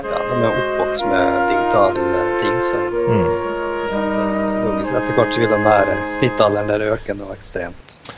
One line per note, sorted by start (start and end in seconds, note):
0.00 1.00 G#3
0.00 0.48 G#4
0.00 0.99 C5
0.00 0.96 D#5
0.52 0.98 F#4
0.96 1.47 C#4
0.96 3.89 F4
0.96 1.94 A#4
0.96 1.93 F5
1.47 1.95 D#4
1.94 2.90 F4
1.94 2.91 A4
1.94 2.91 C5
2.90 3.39 A#3
2.90 4.83 A#4
2.90 3.88 C#5
3.44 3.89 G#3
3.88 4.85 G3
3.88 6.80 D#4
3.88 4.83 D#5
4.83 6.79 G#3
4.83 6.77 G#4
4.83 6.77 C5